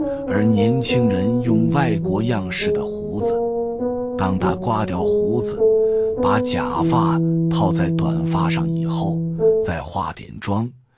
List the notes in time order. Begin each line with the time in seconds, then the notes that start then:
0.00 C#4
0.26 B3
0.56 A#3
0.89 B3
1.45 E3
2.02 F#3
2.60 G#3
3.20 A#3
3.79 B3
4.41 F#3
4.97 G#3
5.57 A3
6.17 B3
6.75 E3
9.39 A3